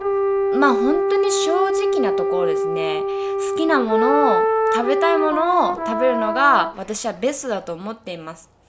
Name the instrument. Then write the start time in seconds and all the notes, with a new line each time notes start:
trombone
0.00 G4
3.88 A4
4.83 G4
5.30 F4
5.76 E4